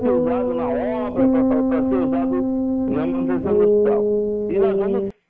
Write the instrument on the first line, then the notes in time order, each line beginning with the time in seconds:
tuba
0.00 B3
1.16 C4
3.43 G#3
4.54 G3